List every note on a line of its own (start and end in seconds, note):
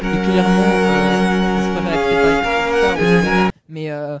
0.00 1.89 F#3
0.00 3.50 C#4
0.00 1.90 A#4
0.00 1.92 F#5
1.89 2.43 C#4
1.89 2.43 G#4
1.89 2.72 F5
2.43 2.98 A#3
2.43 2.97 A#4
2.72 2.95 F#5
2.95 3.23 F3
2.95 3.24 G#4
2.95 3.49 G#5
3.23 3.50 F#3
3.23 3.50 A#4